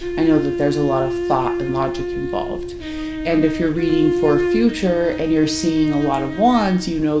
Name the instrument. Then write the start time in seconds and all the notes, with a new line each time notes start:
viola
0.01 F4
2.80 D#4
3.76 F4
4.66 D#4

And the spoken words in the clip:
I know that there's a lot of thought and logic involved. And if you're reading for future and you're seeing a lot of wands, you know